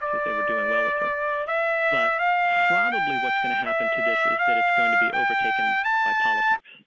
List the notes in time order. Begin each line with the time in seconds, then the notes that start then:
0.00 D5
1.47 E5
2.19 F5
2.92 G5
3.65 E5
4.38 F5
5.12 G5
5.84 A5